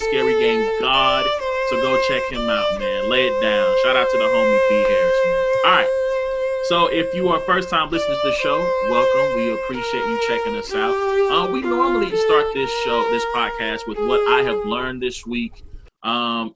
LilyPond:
\new Staff \with { instrumentName = "violin" } { \time 4/4 \tempo 4 = 129 a'2 d''4 c''4~ | c''4 d''4 c''2~ | c''1~ | c''1~ |
c''4 d''4 c''2~ | c''4 ais'2 g'4~ | g'4 f'4 a'4 ais'4~ | ais'2 gis'2 | }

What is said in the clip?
scary game god. So go check him out, man. Lay it down. Shout out to the homie B Harris, man. All right. So if you are first time listening to the show, welcome. We appreciate you checking us out. Uh, we normally start this show, this podcast, with what I have learned this week. Um,